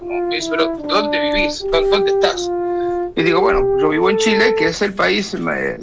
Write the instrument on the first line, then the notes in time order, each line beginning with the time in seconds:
horn
0.00 F4
0.38 E4
0.78 D4
1.59 G4
2.32 F4
3.16 G4
3.93 A4